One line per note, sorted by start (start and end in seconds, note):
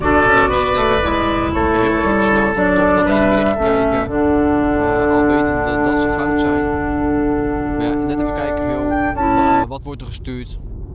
0.00 0.26 D4
0.00 0.99 F#4
0.00 0.49 A4
0.00 1.50 D5
0.26 0.48 C#4
0.48 0.73 B3
0.48 1.51 B4
0.76 1.01 A3
1.02 1.53 G#3
1.02 2.54 E4
1.53 2.03 A3
1.53 3.05 A4
1.53 2.54 C#5
2.03 2.53 G3
2.54 3.06 F#3
2.54 3.56 D4
2.54 3.08 D5
3.05 3.57 G3
3.05 3.55 B4
3.05 4.07 E5
3.55 4.07 A3
3.55 4.06 C#4
3.55 9.64 A4
4.06 8.13 D3
4.06 9.14 D4
4.06 8.89 F#5
8.15 9.14 D4
8.89 9.15 G5
9.14 9.64 C#4
9.14 9.64 E4
9.14 9.64 A5